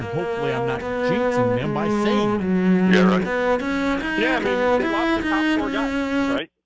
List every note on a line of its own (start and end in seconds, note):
0.00 0.80 A#3
0.80 1.60 B3
1.63 2.39 G#3
2.39 3.19 F#3
3.25 3.60 B3
3.60 4.00 C#4
4.00 4.40 D#4
4.43 4.81 B3
4.81 5.21 E4
5.21 5.59 D#4
5.59 6.38 C#4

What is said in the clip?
and hopefully I'm not jinxing them by saying that. Yeah, right. Yeah, I mean, they lost their top four guys, right?